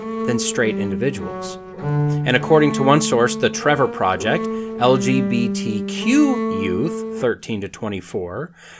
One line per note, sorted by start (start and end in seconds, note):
0.00 0.60 A3
0.60 1.20 G3
1.20 1.80 F#3
1.81 2.41 D3
2.41 3.59 A3
3.59 4.19 A#3
4.23 4.82 A3
4.82 6.01 G3
6.01 7.21 A3